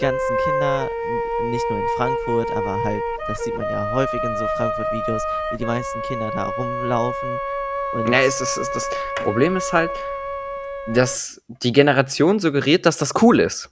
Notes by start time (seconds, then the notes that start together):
0.00 C5
0.79 A#4
3.18 D#5
3.38 A#4
3.58 D#5
5.60 C#5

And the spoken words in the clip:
ganzen Kinder, nicht nur in Frankfurt, aber halt, das sieht man ja häufig in so Frankfurt-Videos, wie die meisten Kinder da rumlaufen. Und Ja, es ist, es, das Problem ist halt, dass die Generation suggeriert, dass das cool ist.